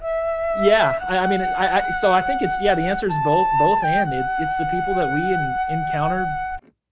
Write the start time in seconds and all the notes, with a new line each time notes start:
0.00 E5
0.99 F#5
3.08 A5
3.83 G5
4.04 F#5